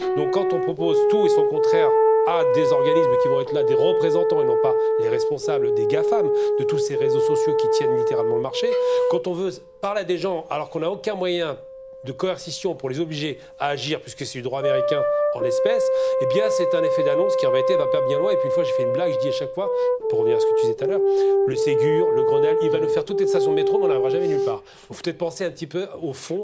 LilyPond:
\new Staff \with { instrumentName = "horn" } { \time 4/4 \tempo 4 = 78 fis'4 gis'4 a'4 b'4~ | b'8 a'2~ a'8 gis'4~ | gis'4 a'2 b'4 | c''1~ |
c''2. d''4 | c''1~ | c''4. b'8 a'4 g'4 | a'2 g'2 | }